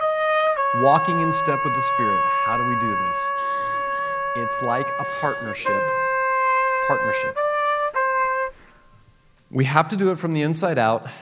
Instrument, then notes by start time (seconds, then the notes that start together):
trumpet
0.00 D#5
0.56 C#5
5.64 C5
7.35 D5
7.94 C5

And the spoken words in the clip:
Walking in step with the Spirit. How do we do this? It's like a partnership. Partnership. We have to do it from the inside out,